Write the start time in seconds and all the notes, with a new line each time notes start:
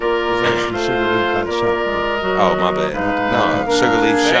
0.00 A#3 F4 A#4 D5
0.72 A3 C5 F5
1.45 A#3 A#4 D5
1.85 G#3
2.16 F#3 F#4 D#5
2.92 G#3 D#4 B4 F5
3.65 A#3 D4 A#4
4.04 G#4